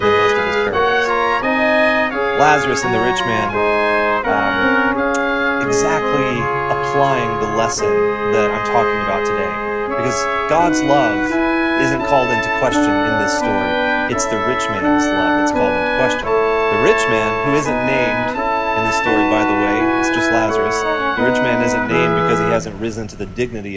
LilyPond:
<<
  \new Staff \with { instrumentName = "oboe" } { \time 4/4 \tempo 4 = 85 dis''8 f''8 fis''8 ais''8 gis''4 f''4 | ais''4 gis''4 fis''4 f''4 | dis''4 cis''2 dis''4~ | dis''2 e''4 fis''4 |
gis''4 a''4 fis''4 g''4 | e''4 fis''4 gis''4 a''4~ | a''4 gis''4 a''2 | gis''4 fis''2 e''4 | }
  \new Staff \with { instrumentName = "trumpet" } { \time 4/4 b'4 cis''4 dis''4 cis''4~ | cis''4 c''4 ais'4 gis'4~ | gis'2. c''4~ | c''2 cis''4 b'4~ |
b'4 a'2 b'4 | a'2 b'4 cis''4~ | cis''4 b'4 a'4 b'4~ | b'4 cis''4 b'2 | }
  \new Staff \with { instrumentName = "trombone" } { \time 4/4 gis'4 fis'8 f'8 dis'4 gis'4 | fis'8 f'8 dis'4 cis'2~ | cis'8 c'8 f'2 gis'4~ | gis'2. fis'4 |
e'2 d'2 | e'4 d'2 e'4~ | e'4 dis'4 e'4 fis'4~ | fis'8 e'4 dis'16 cis'16 dis'4 gis'4 | }
  \new Staff \with { instrumentName = "tuba" } { \time 4/4 gis4 ais4 c'4 cis'4 | fis4 gis4 ais8 c'8 cis'4 | gis4 cis2 gis4~ | gis2 cis'4 dis'4 |
e'4 cis'4 d'8 cis'8 b4 | cis'4 d'4 b4 a4~ | a4 b4 cis'4 dis'4 | e'4 a4 b4 e4 | }
>>